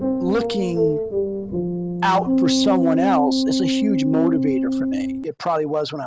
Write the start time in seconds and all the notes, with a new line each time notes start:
0.00 C4
0.38 A#3
0.74 A3
1.11 G3
1.52 F3
2.25 C4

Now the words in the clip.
looking out for someone else is a huge motivator for me it probably was when i